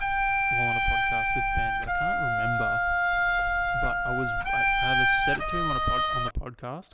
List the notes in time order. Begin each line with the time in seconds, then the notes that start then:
0.00 G5
1.87 F5
4.44 G5
5.39 D#5